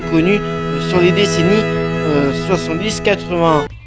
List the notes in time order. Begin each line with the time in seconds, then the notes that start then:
0.00 E3 B3 G#4 E5
3.43 A4 F#5